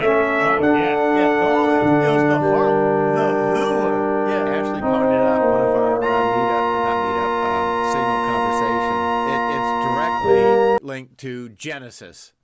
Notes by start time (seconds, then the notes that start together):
0.00 A3 C#4 A4 E5
0.59 D4 F#5
1.82 D3
2.40 G3 A#4 G5
4.81 C4 D#4 C5
5.40 A#3
6.00 F4 C#5 A#5
10.23 G3 A#3